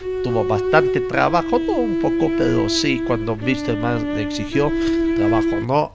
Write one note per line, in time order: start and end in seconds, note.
0.00 1.12 F#4
1.12 3.38 E4
3.40 4.51 D4
4.51 5.64 E4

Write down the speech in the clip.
tuvo bastante trabajo, no un poco, pero sí, cuando Mr. Man le exigió trabajo, ¿no?